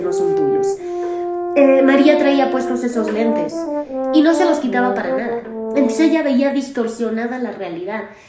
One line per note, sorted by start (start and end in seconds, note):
0.00 0.77 G4
0.78 2.90 F4
2.93 3.12 D#4
3.12 3.50 D4
3.50 3.66 E4
3.66 3.85 D4
3.87 4.25 C4
4.25 4.63 D4
4.64 5.02 G3
5.02 5.21 C4
5.21 5.41 A#3
5.42 6.19 A3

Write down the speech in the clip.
no son tuyos. Eh, María traía puestos esos lentes y no se los quitaba para nada. Entonces ella veía distorsionada la realidad.